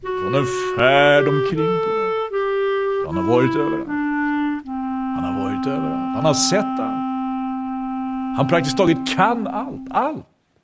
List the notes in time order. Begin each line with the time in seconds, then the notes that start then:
0.02 F#4
1.14 G4
1.54 A4
2.30 G4
3.08 E4
3.85 D4
4.63 C4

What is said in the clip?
från en färd omkring på den. Så han har varit överallt. Han har varit överallt. Han har sett allt. Han praktiskt taget kan allt. Allt.